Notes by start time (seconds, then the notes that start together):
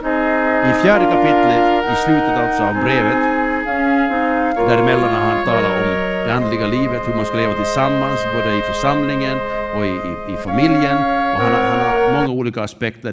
0.00 C4 D#4 G#4 D#5
0.89 F4 A#4 F5
0.96 D4
1.80 D#4 F#5
2.72 C4 G#4 G#5
3.65 C#4 F5
4.08 C4 D#4
4.55 A#3 F4 C#5
4.99 G#3
5.43 F#3 A#4 D#5
6.37 G#3 G#4 C5
10.45 C#4 C#5 F5
11.35 C4 A#4 F#5
11.87 A#3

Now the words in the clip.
I fjärde kapitlet, i slutet alltså av brevet, Däremellan har han talat om det andliga livet, hur man ska leva tillsammans, både i församlingen och i, i, i familjen. Och han, har, han har många olika aspekter.